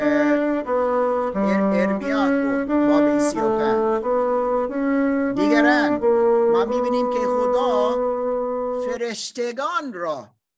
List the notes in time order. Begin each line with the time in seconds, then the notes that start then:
0.00 D4
0.65 B3
1.33 G3
2.00 C#4
2.67 D4
3.34 A3
4.02 B3
4.68 C#4
5.35 D4
6.00 A#3
6.65 B3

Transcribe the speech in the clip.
ارمیا گفت باب سی و پنج دیگران ما می‌بینیم که خدا فرشتگان را